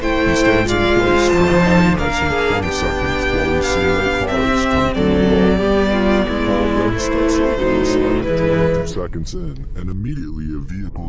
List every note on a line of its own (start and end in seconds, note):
0.00 0.66 A3
0.00 0.64 E4
0.00 0.66 C5
0.00 0.68 G5
0.64 1.31 G#3
0.64 1.62 F4
0.64 0.99 D5
0.64 1.29 F5
0.99 1.98 C5
1.29 1.97 F3
1.29 1.95 A5
1.62 1.95 D#4
1.98 2.63 A#3
1.98 4.28 D4
1.98 2.30 A#4
1.98 2.62 F5
2.30 2.63 G#4
2.62 4.27 B3
2.62 4.94 G4
2.62 3.60 G5
3.61 4.27 F5
4.27 5.60 C4
4.27 4.95 C4
4.27 4.93 E5
4.94 5.59 F#3
4.94 5.57 A4
4.94 6.91 D5
5.57 6.25 G3
5.57 6.91 B3
5.57 5.90 G4
5.92 6.25 F4
6.28 6.92 G#3
6.28 7.57 E4
6.92 7.57 E3
6.92 7.58 A3
6.92 8.22 C5
7.57 8.26 A2
7.57 8.23 F#3
7.57 8.23 D#4
8.22 8.92 E3
8.22 8.91 G#3
8.22 8.90 E4
8.22 8.87 B4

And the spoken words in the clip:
He stands in place for an agonizing 20 seconds while we see no cars come through at all. Paul then steps over to the side at 22 seconds in, and immediately a vehicle